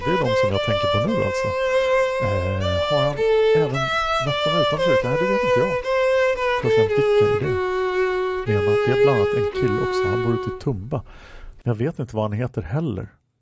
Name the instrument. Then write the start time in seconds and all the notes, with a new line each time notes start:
violin
0.00 B4
0.24 C5
0.54 D5
1.07 C5
2.60 D5
3.16 A4
3.73 E5
4.26 D5
4.77 C5
5.02 B4
5.83 C5
6.35 B4
6.63 A4
6.88 G#4
7.42 F#4
8.46 G#4
9.53 F#4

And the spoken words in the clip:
Det är de som jag tänker på nu alltså. Eh, har han även mött dem utanför kyrkan? Nej, det vet inte jag. Förhörsledaren, vilka är det? Lena, det är bland annat en kille också. Han bor ute i Tumba. Men jag vet inte vad han heter heller.